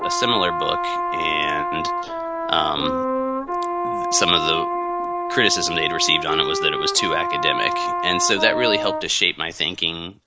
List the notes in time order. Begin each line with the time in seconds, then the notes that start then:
0.00 F4
2.06 E4
2.79 C4
3.46 F4
6.26 G4
6.97 F4
8.35 D#4